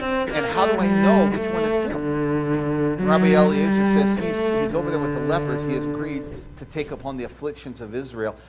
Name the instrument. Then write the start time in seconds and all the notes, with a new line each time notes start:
cello
0.00 C4
0.30 A#3
0.54 A3
0.78 G3
1.36 A3
1.92 D3
2.98 F#3
3.49 G3
4.20 A3
4.70 D3